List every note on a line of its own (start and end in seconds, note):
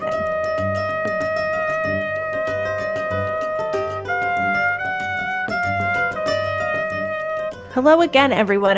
0.00 4.06 D#5
4.07 4.78 F5
4.78 5.49 F#5
5.50 6.15 F5
6.15 7.56 D#5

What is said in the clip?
in. Hello again, everyone,